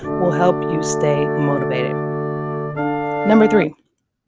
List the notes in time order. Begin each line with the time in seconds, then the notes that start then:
0.00 D3 A3 F#4 D5
2.73 D4 A4 F5